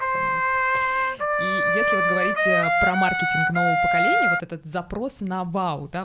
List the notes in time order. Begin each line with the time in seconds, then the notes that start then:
0.00 C5
1.19 D5
2.35 D#5
2.62 F5
2.93 F#5
3.54 F5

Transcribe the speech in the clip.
становится. И если вот говорить э, про маркетинг нового поколения, вот этот запрос на вау, да,